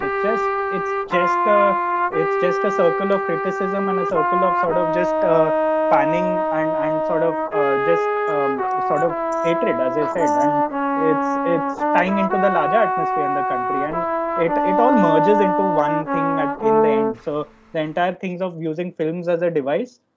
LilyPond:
\new Staff \with { instrumentName = "trombone" } { \time 4/4 \tempo 4 = 112 g'2 f'2 | g'2.~ g'8. f'16~ | f'8. dis'2.~ dis'16~ | dis'2 gis'2 |
fis'4 e'2 d'4 | cis'2 d'8 e'8 fis'4~ | fis'2 e'4 d'4~ | d'2 cis'4 a4 | }